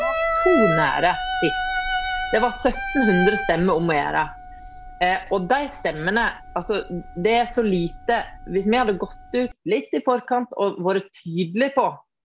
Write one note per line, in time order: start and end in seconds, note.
0.00 0.86 E5
0.86 2.68 F#5
2.73 3.62 G5
3.62 9.52 F#5